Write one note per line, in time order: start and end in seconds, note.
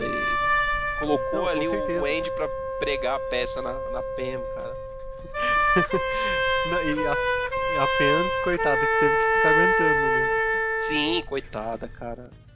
0.00 1.06 D5
1.06 5.33 C5
5.33 5.86 D5
5.90 6.96 C5
6.96 7.49 B4
7.50 8.57 C5
8.57 11.25 A4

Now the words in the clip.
Ele colocou Não, ali o, certeza. o Andy pra pregar a peça na, na Pam, cara. Não, e a, a Pen, coitada, que teve que ficar aguentando, né? Sim, coitada, cara.